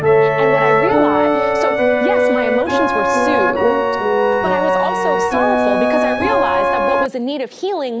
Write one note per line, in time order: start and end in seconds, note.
0.00 0.88 A3
0.00 1.78 A4
0.00 0.93 C#5
0.00 0.88 E5
0.88 1.34 D4
0.88 2.67 D5
0.88 2.65 F#5
1.34 1.78 C#4
1.78 2.66 B3
1.78 2.66 B4
2.65 3.13 C#4
2.65 3.54 F4
2.65 4.00 C#5
2.65 3.53 G#5
3.13 3.58 B3
3.55 3.99 A#3
3.55 6.19 F#4
3.55 5.31 A#5
3.99 4.42 G#3
3.99 4.44 B4
4.42 5.30 F#3
4.42 4.88 C#5
4.88 5.32 A#4
5.31 6.19 B3
5.31 6.20 D#5
5.31 7.06 G#5
6.20 7.06 C#4
6.20 7.06 F4
6.20 7.06 C#5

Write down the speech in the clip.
And what I realized so, yes, my emotions were soothed, but I was also sorrowful because I realized that what was in need of healing